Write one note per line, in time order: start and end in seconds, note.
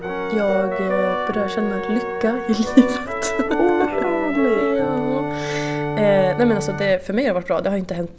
0.00 0.45 F#3
0.00 0.43 A#4
0.00 0.66 F#5
0.07 0.47 C#4
0.44 0.86 A#3
0.44 3.06 F#4
0.44 0.87 C#5
0.70 0.89 E5
0.86 1.29 B3
0.86 1.32 B4
0.86 1.32 D5
1.32 2.61 F#3
1.32 2.61 A#4
1.32 2.62 C#5
2.61 3.05 B3
2.61 3.04 B4
2.61 3.06 D5
3.05 3.46 C#4
3.05 3.46 E4
3.05 3.89 A4
3.05 3.50 E5
3.46 4.32 D4
3.46 3.89 D4
3.46 3.92 F#5
3.89 4.34 G3
3.89 4.32 B4
3.89 4.75 E5
4.33 4.77 A3
4.33 4.77 C#4
4.33 6.92 A4
4.75 6.92 D3
4.75 6.92 D4
4.75 6.91 F#5